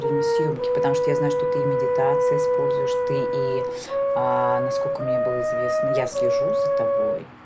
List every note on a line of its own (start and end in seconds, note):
0.00 0.56 A#4
0.57 3.87 B4
3.87 4.98 C#5
4.98 6.10 D#5
6.12 7.19 C#5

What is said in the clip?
время съемки, потому что я знаю, что ты и медитация используешь, ты и, а, насколько мне было известно, я слежу за тобой,